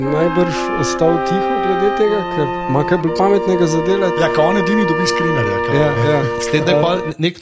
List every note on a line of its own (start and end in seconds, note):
0.00 2.04 C4
0.00 0.49 D#4
0.00 0.51 C5
0.00 1.00 G#5
0.49 1.00 F4
0.49 0.99 D5
0.99 2.01 G4
0.99 3.03 D#5
0.99 2.01 G5
2.01 3.05 F3
2.01 7.09 F4
2.01 3.03 A5
3.04 7.11 A#3
3.04 7.11 D5
3.04 7.11 A#5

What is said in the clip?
najbrž ostal tiho glede tega, ker ima kaj bolj pametnega za delati. Ja, ko on edini dobi skrinerja. Kaj, Ja, ne. ja. S tem, da je pa nek